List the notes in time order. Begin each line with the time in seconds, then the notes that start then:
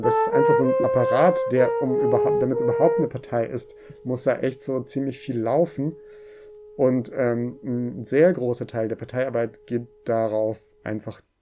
0.02 A4
0.30 A#4
0.61 C5
1.55 A#4
1.86 G#4
2.52 A#4
3.12 G#4